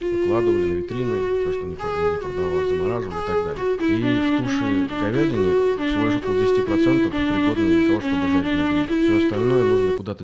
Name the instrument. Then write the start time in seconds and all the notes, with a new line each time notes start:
viola
0.01 F4
0.88 F#4
1.79 G#4
2.20 F#4
3.11 G#4
3.56 F#4
3.79 E4
4.01 D4
4.42 C#4
4.89 D4
5.14 E4
5.33 F#4
5.77 D4
6.22 F#4
6.66 E4
7.11 D4
7.55 E4
8.00 C#4
8.42 D4
8.88 E4
9.33 F#4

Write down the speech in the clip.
выкладывали на витрины, все, что не, не продавалось, замораживали и так далее. И в туши говядине всего лишь около 10% пригодны для того, чтобы жарить на гриле. Все остальное нужно куда-то